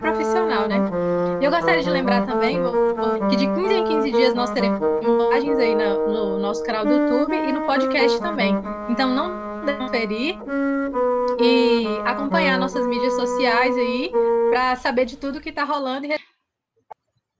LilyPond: \new Staff \with { instrumentName = "bassoon" } { \time 4/4 \tempo 4 = 132 a4. g8 f4. e8 | f8 g8 a8 f8 ais8 a8 g4 | a4 ais8 gis8 g8 dis8 ais4 | dis2. d'4 |
dis'4 c'8 ais8 gis8 g8 gis4~ | gis2. cis'4 | b4 ais4 gis4 fis4 | b2. ais4 | }